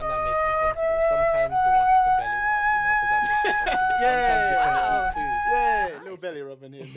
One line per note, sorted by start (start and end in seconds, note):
0.00 0.73 D#5
0.75 1.48 E5
1.49 2.20 F#5
2.20 3.65 G#5
3.65 5.11 F#5
5.14 5.87 G#5